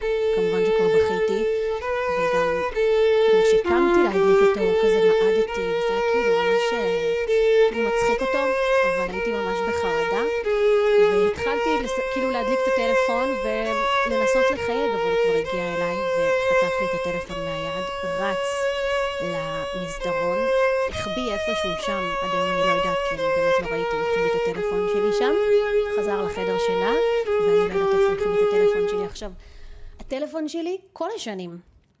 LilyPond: \new Staff \with { instrumentName = "violin" } { \time 4/4 \tempo 4 = 66 a'2 b'4 a'4 | f'8 g'8 a'4 ais'2 | a'8 ais'8 c''4 ais'4. gis'8~ | gis'8 ais'8 c''2 cis''8 c''8 |
ais'4 c''2 cis''4~ | cis''2 c''4 dis''4 | cis''4. c''8 ais'4 gis'4~ | gis'4 ais'4 gis'8 g'8 gis'4 | }